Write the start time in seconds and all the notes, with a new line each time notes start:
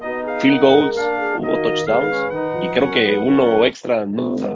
0.00 B3 D#4 F#4 D#5
0.23 G#4 F5
0.47 A#3 A#4 F#5
0.71 G#3
0.93 A#3 D4 F5
1.18 G#4
1.37 D#3 A#3 F#4 D#5
1.85 G#3 B3 B4 F5
2.09 C#4
2.29 D#3 D#4 F#5
2.53 F3
2.79 F#3 C#4 A#4
3.01 B3 G#4
3.25 C#4 A#4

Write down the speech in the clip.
field goals, hubo touchdowns, y creo que uno extra no